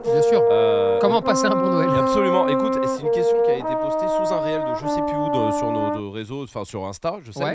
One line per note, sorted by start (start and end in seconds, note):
0.00 1.20 A#3
1.20 2.99 C4
2.99 3.59 A#3
3.62 4.81 D#4
4.81 6.00 D4